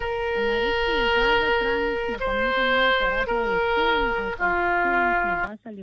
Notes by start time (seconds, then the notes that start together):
0.00 A#4
2.20 C5
3.26 A#4
4.38 F4